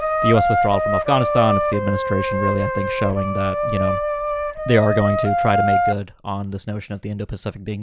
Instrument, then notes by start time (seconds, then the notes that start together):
flute
0.00 D#5
0.33 F5
0.68 D#5
1.05 D5
1.72 C5
3.14 D5
4.54 D#5
5.24 F5